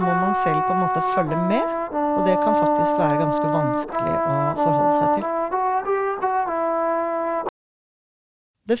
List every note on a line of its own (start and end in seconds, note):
0.00 1.26 F#4
1.26 1.91 E4
1.91 3.87 D4
3.92 4.55 E4
4.55 5.20 D4
5.20 5.51 E4
5.51 5.83 F#4
5.85 6.17 G4
6.21 6.47 F#4
6.47 7.44 E4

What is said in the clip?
må man selv på en måte følge med, og det kan faktisk være ganske vanskelig å forholde seg til. Det